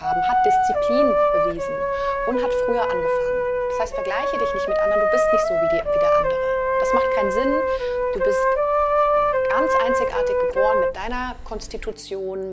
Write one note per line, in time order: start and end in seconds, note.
0.00 0.74 F#5
0.74 1.52 D5
1.57 2.32 C#5
2.32 3.87 B4
3.91 4.66 C#5
4.66 5.44 D#5
5.44 5.83 E5
5.84 6.23 D5
6.23 7.78 C5
7.78 8.17 B4
8.19 8.55 C5
8.55 9.32 D5
9.32 10.10 C5
10.13 10.52 B4
10.54 10.93 C5